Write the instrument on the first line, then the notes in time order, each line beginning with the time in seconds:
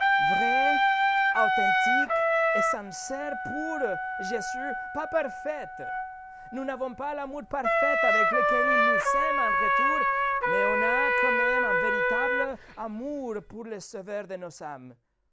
trumpet
0.00 G5
1.34 F#5
2.08 E5
2.77 F#5
7.63 E5
8.32 D5
9.04 C#5
10.41 B4